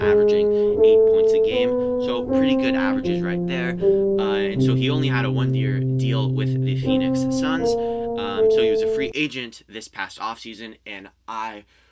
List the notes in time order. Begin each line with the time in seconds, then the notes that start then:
0.00 G#3
0.76 A3
1.50 B3
2.28 C4
3.03 F3
3.80 G3
4.55 C3
6.85 C4
7.59 A#3
8.35 A3